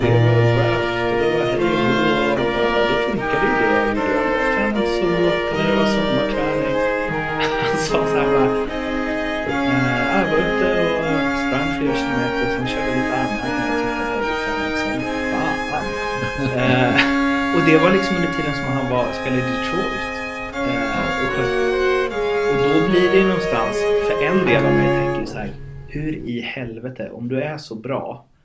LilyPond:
<<
  \new Staff \with { instrumentName = "violin" } { \time 4/4 \tempo 4 = 76 d''4. dis''8 f''4 d''4 | ais'4 c''4 d''4 dis''8 d''8 | c''4 ais'4 gis'4 dis''4 | f''4 dis''4 f''4 g''4 |
gis''2 g''4 gis''4~ | gis''4 f''2. | gis''2 f''4 fis''4 | f''4 dis''2 cis''4 | }
  \new Staff \with { instrumentName = "oboe" } { \time 4/4 ais'2 c''4 ais'4 | g'4 a'4 ais'2~ | ais'8 gis'4 g'8 dis'4 gis'4~ | gis'2. ais'4 |
gis'4 ais'2 gis'4 | c''4 cis''2. | dis''2 cis''4. c''8 | cis''2~ cis''8 c''8 gis'4 | }
  \new Staff \with { instrumentName = "viola" } { \time 4/4 f'1 | dis'2 f'4 dis'4~ | dis'2 c'4 dis'4 | cis'4 gis4 cis'2 |
dis'4 ais4 dis'2 | gis'1~ | gis'2. fis'4 | gis'4 ais'4 gis'8. fis'16 f'4 | }
  \new Staff \with { instrumentName = "double bass" } { \time 4/4 ais,4 ais4 a4 ais4 | dis'4 d'8 c'8 ais8 gis8 g4 | gis4 dis4 gis4 c'4 | cis'4 c'4 cis'4 ais4 |
c'4 d'4 dis'4 c'4 | gis4 cis'2. | c'2 cis'8 c'8 ais4 | gis4 fis4 gis4 cis4 | }
>>